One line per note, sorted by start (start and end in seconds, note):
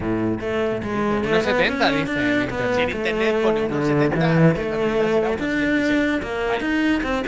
0.00 0.39 A2
0.40 0.82 A3
0.83 1.24 G#3
1.24 1.44 A3
1.44 1.65 B3
1.67 2.07 C#4
2.07 2.48 D4
2.49 2.91 B3
2.92 3.69 A3
3.69 4.11 D3
4.15 4.55 E3
4.55 5.38 A3
5.38 6.21 D4
6.22 6.60 A#3
6.60 7.01 D#4
7.03 7.23 C4